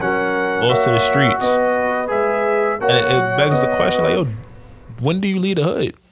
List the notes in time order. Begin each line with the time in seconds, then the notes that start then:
0.00 F#3 C#4 A#4 F#5
0.67 A#3 F#4 C#5 E5
1.40 B3 B4 D#5
2.07 G#3 G#4 E5
2.79 A#3 F#4 C#5 F#5
3.15 F#3
3.49 B3 D#5
3.85 B4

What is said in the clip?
lost to the streets, and it, it begs the question, like, yo, when do you leave the hood?